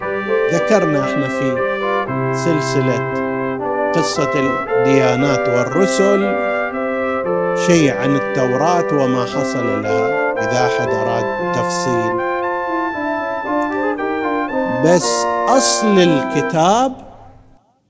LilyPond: <<
  \new Staff \with { instrumentName = "trumpet" } { \time 4/4 \tempo 4 = 116 d''2 e''4 d''4 | c''2. d''4 | e''4 f''2 e''4 | f''4 e''4 d''2~ |
d''2 e''4 f''4 | g''4 a''2~ a''8 g''8 | a''2. g''4 | a''4 ais''4 g''2 | }
  \new Staff \with { instrumentName = "horn" } { \time 4/4 b'8 c''8 d''4. c''4 b'8 | g'1~ | g'4 c''4 d''4 c''4 | d''4 c''2 b'4~ |
b'2 c''8 b'8 c''4~ | c''1~ | c''4 e''4 d''8 c''8 ais'4 | c''4 d''2 c''8 ais'8 | }
  \new Staff \with { instrumentName = "trombone" } { \time 4/4 g'2.~ g'8 f'8 | e'2. d'4 | c'4 a'4 g'2~ | g'2 a'4 g'4~ |
g'2. c'8 d'8 | e'2 f'2~ | f'4 e'4 f'8 g'16 gis'16 g'8 f'8 | dis'4 f'2 e'4 | }
  \new Staff \with { instrumentName = "tuba" } { \time 4/4 g8 a8 b8 g8 c'4 g4 | c2 c'4 b4 | c'8 b8 a4 b4 c'4 | b4 c'4 f4 g4~ |
g2 c'4 a4 | ais8 a8 g4 f4 f'4~ | f'8 e'8 d'8 cis'8 d'4 dis'8 d'8 | c'4 ais2 c'4 | }
>>